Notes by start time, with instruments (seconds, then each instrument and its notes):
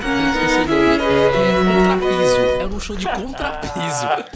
0.00 cello A#3, viola C#4, violin A#4 F#5
0.32 cello B3, viola D#4
0.66 cello C#4, viola E4, violin G#4 E5
0.98 viola G#4, violin B4 D#5
1.32 cello F#3, viola F#4, violin E5
1.65 violin A#4
1.98 cello B3, violin B4 D#5